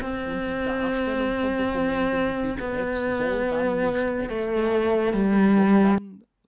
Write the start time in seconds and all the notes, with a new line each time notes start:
0.00 C4
2.59 B3
4.29 A3
5.13 G3